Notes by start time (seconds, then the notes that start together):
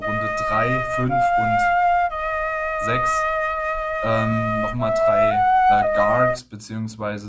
0.00 D#5
1.08 F5
2.10 D#5
4.78 E5
5.30 F#5
5.81 D#5